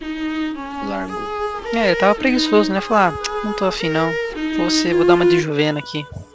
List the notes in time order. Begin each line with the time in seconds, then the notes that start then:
0.01 D#4
0.55 C#4
1.08 G#4
1.64 A#4
2.18 D#4
2.74 G#4
3.79 A#4
4.35 D#4
4.88 F4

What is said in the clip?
Largou. É, eu tava preguiçoso, né? Falar, ah, não tô afim não. Vou, ser, vou dar uma de Juvena aqui.